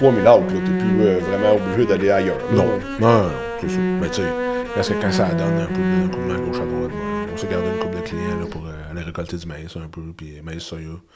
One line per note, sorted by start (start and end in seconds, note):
0.00 0.39 B3
0.39 1.19 F#3
1.19 1.58 B3
1.58 1.78 A#3
1.79 2.00 G#3
2.01 2.40 A#3
2.40 2.80 B3
2.81 3.02 C#4
3.02 3.22 B3
3.22 3.63 A#3
3.63 4.04 F#3
4.05 4.65 B3
4.65 4.85 A#3
4.85 5.04 G#3
5.04 5.24 F#3
5.26 5.67 E3
5.68 6.08 F#3
6.08 6.89 B2
6.90 7.28 G#3
7.28 8.09 A3
8.10 8.50 G#3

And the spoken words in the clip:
3000 acres, là, t'es plus euh, vraiment obligé d'aller ailleurs. là. Non, non, non, non, c'est ça. Mais tu sais, est-ce que quand ça donne un peu de donner un coup de main à gauche à droite, ben, on s'est gardé une couple de clients là, pour euh, aller récolter du maïs un peu, puis maïs soya.